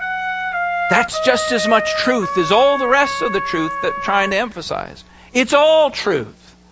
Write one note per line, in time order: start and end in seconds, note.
0.00 0.53 F#5
0.53 1.07 F5
1.13 2.20 D#5
2.20 4.38 C#5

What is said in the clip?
That's just as much truth as all the rest of the truth that I'm trying to emphasize. It's all truth.